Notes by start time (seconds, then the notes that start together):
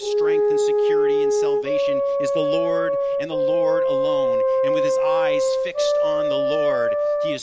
0.00 G#4
1.64 C#5
3.30 C5
5.74 D5